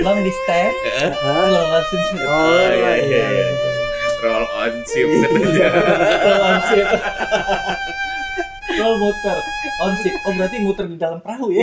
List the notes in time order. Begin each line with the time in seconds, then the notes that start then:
0.01 C5
1.12 D5
1.61 D#5
2.15 F5
2.71 D5
4.88 A#4
5.43 D#5
5.95 F5
7.03 G5
8.61 G#5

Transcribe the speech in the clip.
long distance Hah? relationship. Oh, Oh, iya, iya, iya, iya, iya. iya. Roll on ship Iya. katanya. on ship. Roll muter, on ship. Oh berarti muter di dalam perahu ya?